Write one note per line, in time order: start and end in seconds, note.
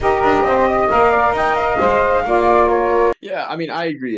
0.00 0.23 D#4
0.00 0.89 G4
0.00 0.46 A#4
0.00 0.90 D#5
0.23 0.43 D4
0.43 0.88 C4
0.43 0.68 C5
0.68 1.10 D#5
0.89 1.32 A#3
0.89 1.79 A#4
0.89 1.34 F5
1.10 1.33 D5
1.32 1.76 D#4
1.32 2.24 D#5
1.32 1.55 G5
1.55 2.67 F5
1.79 2.25 G#3
1.79 2.24 C5
2.24 3.13 A#3
2.24 3.13 F4
2.24 2.68 D5
2.68 3.12 A#4
2.68 3.13 C#5